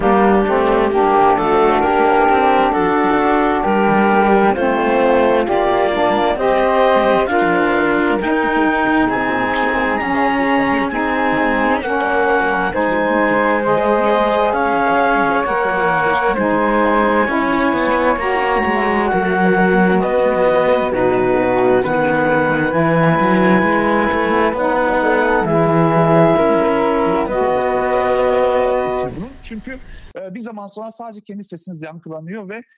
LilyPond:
<<
  \new Staff \with { instrumentName = "clarinet" } { \time 4/4 \tempo 4 = 66 g'4. a'8 ais'4 a'4 | ais'4 c''4 d''4 dis''4 | f''4 g''4 gis''4 ais''4 | gis''4 fis''4 gis''4 dis''4 |
f''4 fis''4 gis''2 | ais''4 fis''4 dis''4 b'4 | fis''4 gis''2 fis''4 | e''2 dis''2 | }
  \new Staff \with { instrumentName = "flute" } { \time 4/4 d'4 g'8 fis'8 g'4 fis'4 | g'4 f'2 c''4 | ais'2 gis'2~ | gis'4 ais'4 c''2 |
cis''2 c''4 cis''4~ | cis''4 ais'4 b'4 fis'4 | b'2.~ b'8 a'8 | gis'4 ais'4 b'2 | }
  \new Staff \with { instrumentName = "saxophone" } { \time 4/4 ais8 c'8 d'2.~ | d'4 c'4 g'8 d'8 g'4 | f'4 dis'2 cis'4 | dis'4 cis'4 dis'4 gis'4~ |
gis'4 ais'4 dis'4 e'4 | fis'2. dis'4 | b4 e'2 dis'4 | e'2 fis'2 | }
  \new Staff \with { instrumentName = "cello" } { \time 4/4 g8 a8 ais8 a8 ais8 c'8 d'4 | g4 a4 ais4 c'4 | d'4 dis'4 c'4 cis'4 | c'4 ais4 gis2 |
cis'4 ais4 gis4 cis'8 b8 | ais8 gis8 fis4 b4 b,4 | dis4 e8 fis8 gis8 a8 b4 | e4 cis'4 b2 | }
>>